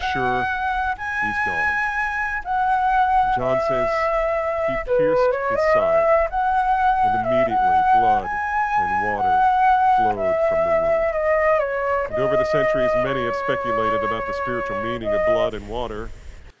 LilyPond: \new Staff \with { instrumentName = "flute" } { \time 4/4 \tempo 4 = 124 fis''2 gis''2~ | gis''4 fis''2 e''4~ | e''2 b'4 cis''8 dis''8 | e''4 fis''2 e''8 fis''8~ |
fis''4 gis''2 fis''4~ | fis''4 e''2 dis''4 | cis''4 dis''2 cis''4~ | cis''2. dis''4 | }